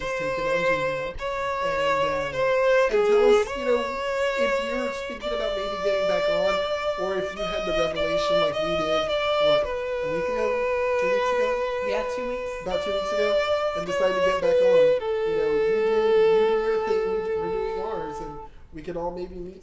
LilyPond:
\new Staff \with { instrumentName = "violin" } { \time 4/4 \tempo 4 = 104 c''2 cis''2 | c''4 gis'4 cis''2~ | cis''4 d''2.~ | d''8. dis''4 d''4 dis''4 d''16~ |
d''8. b'2.~ b'16~ | b'2 d''2 | cis''4 b'4 a'2~ | a'1 | }